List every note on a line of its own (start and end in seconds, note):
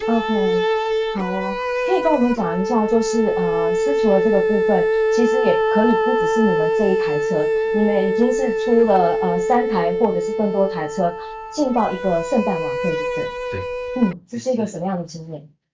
0.00 1.18 A4
1.20 2.37 B4
2.37 11.76 A4
11.76 14.12 B4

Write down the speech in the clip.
OK，好哦，可以跟我们讲一下，就是呃，私厨的这个部分，其实也可以不只是你们这一台车，你们已经是出了呃三台或者是更多台车进到一个圣诞晚会，对不对？对，嗯，这是一个什么样的经验？